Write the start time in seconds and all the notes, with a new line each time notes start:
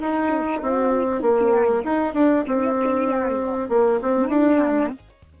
0.00 D#4
0.62 C4
1.22 A#3
1.84 D#4
2.13 D4
2.47 C4
3.69 A#3
4.02 C4
4.28 D4